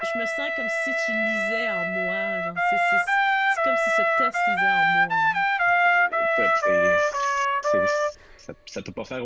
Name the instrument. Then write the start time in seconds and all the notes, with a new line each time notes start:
trumpet
0.00 E5
2.55 F5
3.06 G5
3.56 E5
4.33 F5
4.56 G5
5.09 A5
5.34 G5
5.59 F5
6.11 E5
6.61 D5
7.12 C#5
7.63 D5